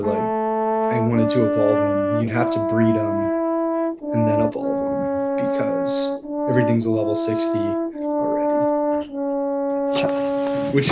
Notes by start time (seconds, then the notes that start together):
0.02 A3
1.13 D4
2.26 E4
4.01 D4
4.52 C#4
6.23 D4
6.79 E4
7.92 D4
9.06 C#4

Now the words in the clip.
like i wanted to evolve them you'd have to breed them and then evolve them because everything's a level 60 already That's tough. which